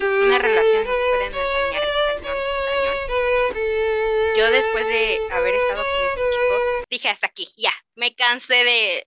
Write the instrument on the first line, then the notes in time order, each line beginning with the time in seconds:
violin
0.00 G4
0.42 A4
0.85 B4
1.33 C#5
1.73 D5
2.23 C#5
3.08 B4
3.54 A4
5.30 B4
5.76 C#5
6.16 B4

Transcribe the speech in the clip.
una relación nos pueden dañar cañón, cañón yo después de haber estado con este chico, dije hasta aquí, ya, me cansé de,